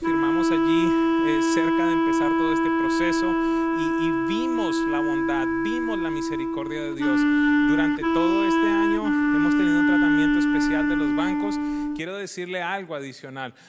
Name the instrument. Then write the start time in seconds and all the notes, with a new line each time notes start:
clarinet
0.02 E4
6.98 D4
8.00 E4
9.00 D4